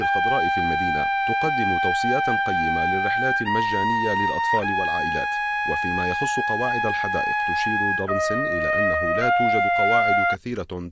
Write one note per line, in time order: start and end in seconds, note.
0.00 3.45 G5
3.45 4.60 A#5
4.62 8.07 G#5
8.07 9.21 D#5
9.21 10.35 F5